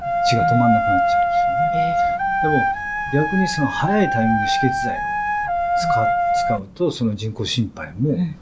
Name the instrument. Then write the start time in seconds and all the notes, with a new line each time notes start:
flute
0.00 F5
2.18 G5
2.72 G#5
3.83 G5
4.92 G#5
5.47 F5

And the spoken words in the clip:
血が止まんなくなっちゃうんですよね、でも逆にその早いタイミングで止血剤を使使うとその人工心肺も